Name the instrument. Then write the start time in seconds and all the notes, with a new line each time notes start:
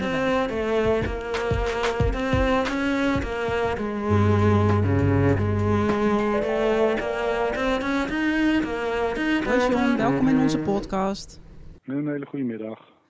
cello
0.00 C4
0.49 A3
1.06 A#3
2.13 C4
2.67 C#4
3.22 A#3
3.77 G#3
4.83 C#3
5.38 G#3
6.42 A3
7.00 A#3
7.55 C4
7.81 C#4
8.09 D#4
8.63 A#3
9.16 D#4
9.45 B3
9.73 C#4
9.99 C#3
10.21 D#3